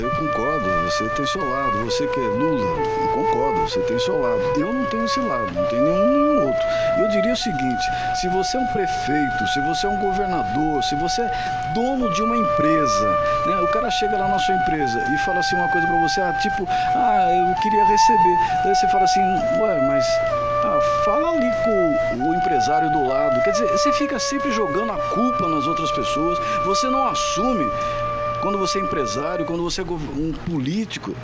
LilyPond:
\new Staff \with { instrumentName = "flute" } { \time 4/4 \tempo 4 = 65 d''4. cis''8 b'4 a'4 | b'4 cis''4 d''4 e''4 | fis''1~ | fis''4 d''2 fis''4 |
g''2 fis''4 a''4 | fis''4 e''4 d''4 e''4 | fis''4 e''8 d''8 cis''4 d''4~ | d''1 | }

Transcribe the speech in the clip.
eu concordo, você tem seu lado. Você que é Lula, eu concordo, você tem seu lado. Eu não tenho esse lado, não tem nenhum nenhum outro. Eu diria o seguinte: se você é um prefeito, se você é um governador, se você é dono de uma empresa, né? O cara chega lá na sua empresa e fala assim uma coisa para você, ah, tipo, ah, eu queria receber. Daí você fala assim, ué, mas ah, fala ali com o empresário do lado. Quer dizer, você fica sempre jogando a culpa nas outras pessoas, você não assume quando você é empresário, quando você é um político.